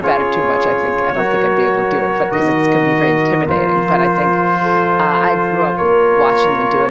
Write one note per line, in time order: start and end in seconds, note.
0.00 1.15 C#4
0.00 1.16 F4
0.00 1.14 G#4
0.00 2.31 C#5
1.15 2.30 F#3
1.15 3.47 F#4
1.15 4.62 A#4
2.31 3.46 D#3
2.31 3.46 D#5
3.47 5.78 F3
3.47 6.89 F4
3.47 5.77 C5
4.62 5.77 A4
5.77 6.89 A#3
5.77 6.89 A#4
5.77 6.89 C#5